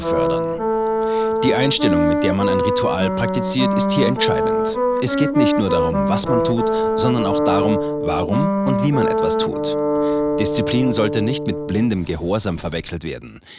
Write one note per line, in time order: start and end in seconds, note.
0.00 0.57 E3
0.57 1.76 A3
1.77 2.37 D4
2.37 2.96 B3
2.98 3.57 F#3
3.57 4.14 G3
4.14 4.73 A3
4.73 5.02 B3
5.05 5.32 C#4
5.32 5.62 D4
5.66 5.91 B3
5.91 6.21 G3
6.23 6.53 E3
6.55 7.14 A3
7.14 8.30 D3
8.30 8.89 G3
8.91 9.49 A3
9.49 11.87 D3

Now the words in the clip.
fördern. Die Einstellung, mit der man ein Ritual praktiziert, ist hier entscheidend. Es geht nicht nur darum, was man tut, sondern auch darum, warum und wie man etwas tut. Disziplin sollte nicht mit blindem Gehorsam verwechselt werden.